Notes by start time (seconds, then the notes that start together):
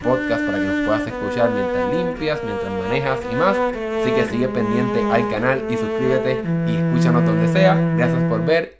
0.01 D4
1.09 B3
2.16 A#3
3.22 B3
3.74 A3
4.30 G#3
5.39 A3
6.44 E3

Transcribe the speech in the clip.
podcast para que nos puedas escuchar mientras limpias, mientras manejas y más. Así que sigue pendiente al canal y suscríbete y escúchanos donde sea. Gracias por ver